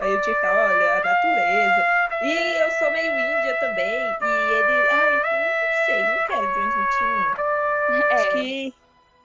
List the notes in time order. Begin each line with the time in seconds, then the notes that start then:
0.00 D5
1.03 F5
2.10 E5
4.20 D5
5.23 E5
6.29 C#5
7.37 D5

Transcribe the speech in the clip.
Aí eu tinha que ficar, olha, a natureza. E eu sou meio índia também. E ele, ai, não sei, não quero John Smith, não. É. Acho que